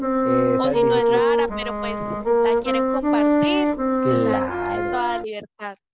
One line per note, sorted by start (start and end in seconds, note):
0.00 0.73 C4
0.73 1.48 A#3
1.49 2.24 G#3
2.24 2.61 A#3
2.64 3.01 C4
3.01 3.76 D4
3.76 4.48 C4
4.48 5.23 F4